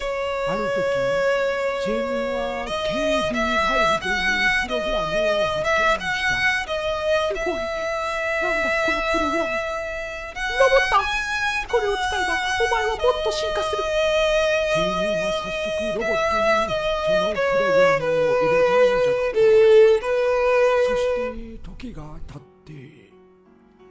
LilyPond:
\new Staff \with { instrumentName = "violin" } { \time 4/4 \tempo 4 = 90 cis''1 | dis''4 e''4 fis''4 dis''4~ | dis''8 e''8 fis''4 dis''4 e''4~ | e''2.~ e''8 fis''8~ |
fis''8 gis''4 fis''2 dis''8~ | dis''1 | e''4 dis''4 cis''4 b'4~ | b'4 a'4 b'2 | }